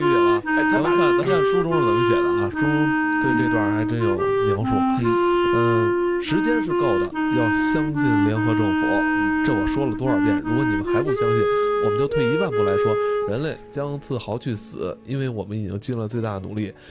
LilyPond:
\new Staff \with { instrumentName = "clarinet" } { \time 4/4 \tempo 4 = 144 f'4 dis'4 f'4 g'4 | f'2 dis'2~ | dis'4. f'8 g'4 c'4 | f'2. dis'4 |
f'4 dis'2 d'4 | dis'1 | d'4 dis'4 f'8 g'16 gis'4~ gis'16~ | gis'4 ais'4 gis'2 | }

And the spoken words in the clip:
理解吧。哎，他咱们看，咱看书中是怎么写的啊？书中对这段还真有描述。嗯，呃，时间是够的，要相信联合政府。嗯，这我说了多少遍？如果你们还不相信，我们就退一万步来说，人类将自豪去死，因为我们已经尽了最大的努力。